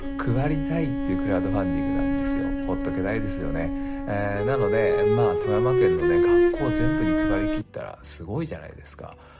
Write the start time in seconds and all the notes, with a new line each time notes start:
0.00 C#4
4.35 G#4
5.43 F#4
6.00 F4
6.55 D#4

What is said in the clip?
配りたいっていうクラウドファンディングなんですよ。ほっとけないですよね。えー、なので、まあ富山県のね、学校全部に配りきったらすごいじゃないですか。